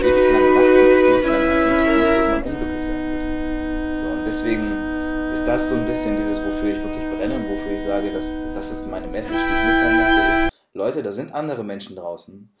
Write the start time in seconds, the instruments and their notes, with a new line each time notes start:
0.00 cello D#4, viola F#4, violin B4
1.22 cello C#4, viola E4, violin E5
1.85 violin A#4
2.41 cello B3, viola D#4, violin B4 F#5
9.28 cello E4, viola E4, violin G5